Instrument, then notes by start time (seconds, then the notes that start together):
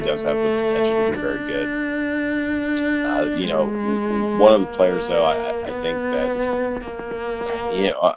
cello
0.00 A3
1.15 D4
3.43 G#3
4.53 A#3
5.68 B3
6.81 A#3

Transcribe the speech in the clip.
does have the potential to be very good. Uh, you know, one of the players though, I, I think that you know,